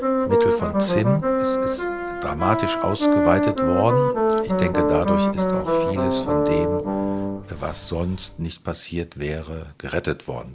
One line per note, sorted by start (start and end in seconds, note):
0.00 0.28 C4
0.28 0.58 A#3
0.59 0.72 G#3
0.72 0.86 G3
0.86 1.01 F3
1.03 1.18 G3
1.21 1.77 C4
1.77 2.37 F4
2.38 2.97 E4
2.99 3.55 D4
3.55 3.85 C4
3.87 4.13 B3
4.13 4.43 A3
4.48 4.72 F#3
4.72 5.02 D3
5.03 5.33 G3
5.36 5.64 F#3
5.64 5.94 E3
5.94 6.24 C3
6.24 6.83 D3
6.83 7.42 G2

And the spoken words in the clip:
Mittel von ZIM, es ist dramatisch ausgeweitet worden ich denke, dadurch ist auch vieles von dem, was sonst nicht passiert wäre, gerettet worden.